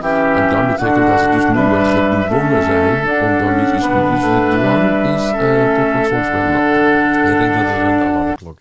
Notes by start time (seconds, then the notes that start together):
0.00 E3 C#4 G4 E5
0.77 D3 D4 F#4 F#5
1.54 G3 B4 E5
2.27 A3 C#4 A4
3.04 D4 F#5
3.44 C#4
3.80 B3 B4
4.21 A3
4.56 G3 E5
5.32 A3 C#4 A4
6.09 D3 D4 F#5
7.61 D4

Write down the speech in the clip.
En dan betekent dat ze dus nu wel gedwongen zijn om dan weer iets te doen. Dus die dwang is uh, toch wel soms wel nodig, denk ik. Jij denkt dat het een alarmklok